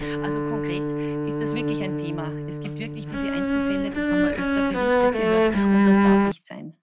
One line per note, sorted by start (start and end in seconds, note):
0.00 3.13 D3
3.13 3.92 C#4
3.95 4.34 D4
4.37 4.74 C#4
4.74 5.13 B3
5.13 5.52 A3
5.54 6.32 G3